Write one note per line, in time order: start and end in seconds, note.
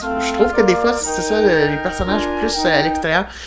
0.00 0.51 A3
0.00 0.51 C4
0.00 1.01 F4
0.00 0.52 F5
0.52 1.01 A#3
0.52 1.04 A#3
0.52 1.02 D5
1.01 1.54 D#3
1.01 2.01 D#4
1.01 3.03 A#4
1.01 2.05 G5
1.54 2.04 D#4
2.03 2.55 D4
2.03 2.53 F4
2.03 2.54 G#5
2.54 3.04 D#4
2.54 3.04 G5